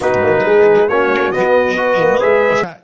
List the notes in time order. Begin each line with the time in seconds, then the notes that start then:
0.00 B3 D#4 F#4 B4
0.22 A#3
0.44 G#3 G#4
0.88 A#3 C#4 F#4 C#5
1.31 B3 D#5
1.76 F#4 B4
1.99 A#3
2.19 G#3 G#4 E5